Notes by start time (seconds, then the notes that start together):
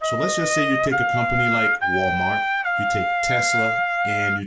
0.00 D#5
0.91 F5
1.80 G5
2.64 F5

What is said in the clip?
So let's just say you take a company like Walmart, you take Tesla, and you